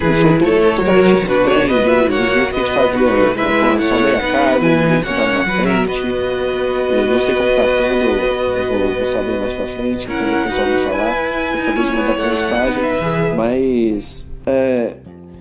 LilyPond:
<<
  \new Staff \with { instrumentName = "violin" } { \time 4/4 \tempo 4 = 143 b'4 cis''2 b'8 cis''8 | dis''8 e''8 fis''4 dis''4 b'4 | e''4 fis''2 gis''4 | fis''4. e''8 dis''2~ |
dis''1~ | dis''1 | fis''2 gis''2~ | gis''4 fis''4. e''4. | }
  \new Staff \with { instrumentName = "violin" } { \time 4/4 gis'4 a'4 ais'4 fis'4 | b'4 cis''4 b'4 fis'4 | b'4 cis''4 b'2 | cis''4 b'8 ais'8 b'2~ |
b'1~ | b'1 | ais'4 b'2. | cis''2 b'2 | }
  \new Staff \with { instrumentName = "viola" } { \time 4/4 e'2 fis'4 d'4 | fis'2. dis'4 | e'2 dis'4 e'8 dis'8 | cis'4 fis'2.~ |
fis'1~ | fis'1 | e'4 fis'4 e'2~ | e'2 dis'4 gis'4 | }
  \new Staff \with { instrumentName = "cello" } { \time 4/4 e4 a4 fis4 b,4 | b4 ais4 b4. a8 | gis4 a4 b4 e4 | ais4 fis4 b2~ |
b1~ | b1 | cis'4 dis'4 e'4. dis'8 | cis'8 b8 a4 b4 e4 | }
>>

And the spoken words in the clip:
um show todo totalmente estranho do, do jeito que a gente fazia antes, né? Porra, só meia casa, ninguém sentado na frente. não sei como que tá sendo, vou, vou saber mais pra frente quando o pessoal me falar, que eu acabei de mandar mensagem, mas é,